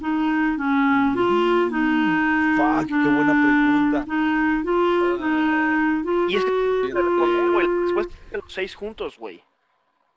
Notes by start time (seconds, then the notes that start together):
0.00 D#4
0.57 C#4
1.15 F4
1.70 D#4
2.88 D4
4.06 D#4
4.64 F4
5.18 D#4
6.04 F4
6.31 F#4
6.92 F4